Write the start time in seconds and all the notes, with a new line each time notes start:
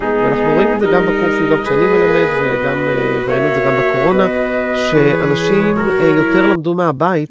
0.00 G#3 B3 D#4 G#4
0.79 G3 D#4 A#4 D#5
1.65 G#3 G#4 B4
2.06 A#3
2.44 B3 F#4
3.28 A#3 C#5 E5
4.09 B3 B4 D#5
4.92 E3 G#4 C#5
5.76 F#3 F#4 A#4
6.17 E4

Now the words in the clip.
ואנחנו רואים את זה גם בקורסים, גם כשאני מלמד, וגם, אה, וראינו את זה גם בקורונה, שאנשים אה, יותר למדו מהבית.